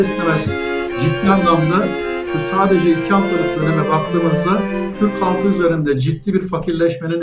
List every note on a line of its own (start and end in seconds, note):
0.00 0.45 G#3
0.00 0.46 D#4
0.00 0.45 C5
0.00 0.47 G#5
0.45 0.89 C#4
0.45 1.35 F4
0.45 0.90 G#4
0.45 0.89 F5
0.89 1.14 C4
0.89 1.33 C#5
0.89 1.78 G5
1.14 1.34 A#3
1.33 1.57 C4
1.33 1.80 E4
1.33 1.78 C5
1.57 2.01 C#4
1.79 2.69 F4
1.79 2.23 G#4
1.79 2.24 F5
2.02 2.24 C4
2.24 2.68 A#3
2.24 2.69 C#5
2.24 3.11 G5
2.68 2.90 C4
2.68 3.15 E4
2.68 4.48 C5
2.93 3.13 A#3
3.11 3.58 A3
3.11 3.60 F4
3.11 3.56 F5
3.59 4.04 G3
3.59 4.04 G4
3.59 3.82 E5
3.82 4.93 D5
4.04 4.50 F3
4.04 4.48 A4
4.48 4.93 G3
4.48 4.69 G4
4.48 4.93 B4
4.69 4.92 F4
4.93 5.82 C3
4.93 5.83 D#4
4.93 5.86 G4
4.93 5.82 C5